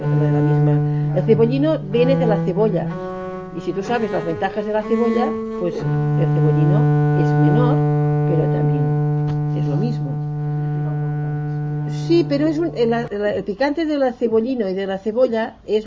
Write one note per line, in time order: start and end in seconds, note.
0.00 1.93 D3
1.93 2.89 E3
2.89 3.86 F#3
3.88 4.83 G#3
4.83 5.80 A3
5.81 13.06 D3